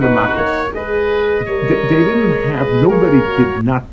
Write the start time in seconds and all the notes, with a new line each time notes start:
0.00 B3 D#4 F#4 B4
0.36 A#3 C#5
0.71 G#3 G#4 B4 D#5
1.45 G3 A#4 C#5
2.16 G#3
2.54 G#4 B4
2.88 A#3 A#4 C#5
3.25 F#4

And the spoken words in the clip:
the Makkis. They, they didn't have, nobody did not